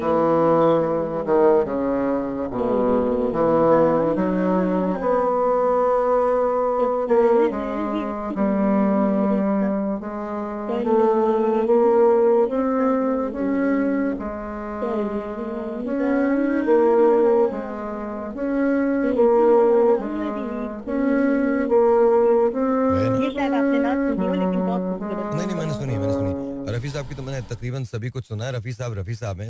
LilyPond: \new Staff \with { instrumentName = "bassoon" } { \time 4/4 \tempo 4 = 72 e4. dis8 cis4 b,4 | e4 fis4 b2~ | b8 ais8 gis4 g2 | gis4 a4 ais4 c'4 |
cis'4 gis2 cis'4 | ais4 gis4 cis'4 ais4 | gis4 cis'4 ais4 c'4 | cis'4 fis4 gis4 cis4 | }